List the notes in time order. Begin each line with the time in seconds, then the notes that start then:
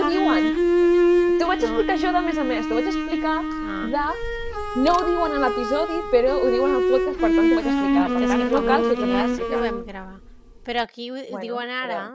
0.00 D4
0.10 D#4
0.54 F4
1.44 D#4
4.08 A#4
4.53 G#4
6.27 F#4
7.19 E4
7.61 C#4
8.06 B3
8.50 A#3
8.93 B3
9.39 A#3